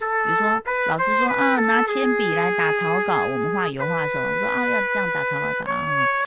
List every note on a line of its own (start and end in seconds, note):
0.00 0.62 A4
0.65 0.97 B4
0.98 1.28 C5
1.28 1.57 B4
1.57 1.87 A4
1.87 3.74 G#4
3.79 5.66 B4
5.66 6.25 C#5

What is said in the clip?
比如说老师说啊，拿铅笔来打草稿，我们画油画的时候，我说啊，要这样打草稿打啊，